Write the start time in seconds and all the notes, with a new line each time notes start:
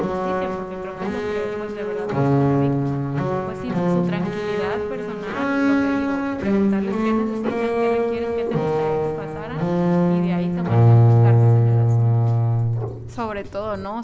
0.00 F#3
1.04 G#3
2.13 C#3
3.18 F#3
3.73 F3
4.23 G#3
5.33 C#4
6.41 G3
6.91 A3
7.49 A#3
8.54 D#3
9.59 F3
10.68 A#2